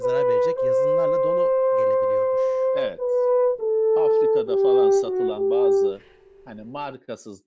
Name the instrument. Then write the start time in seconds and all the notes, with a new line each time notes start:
horn
0.00 B4
0.56 C5
2.98 B4
3.59 A4
4.46 G4
5.04 F#4
5.36 G4